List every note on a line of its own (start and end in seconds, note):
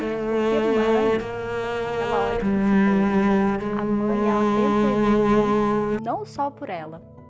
0.00 1.19 A3
1.19 2.39 A#3
2.41 3.59 G3
3.59 5.99 G#3